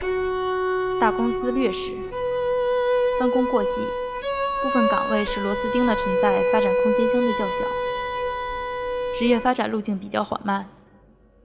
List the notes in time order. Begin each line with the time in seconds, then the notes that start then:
0.01 F#4
2.11 B4
4.22 C#5
5.26 B4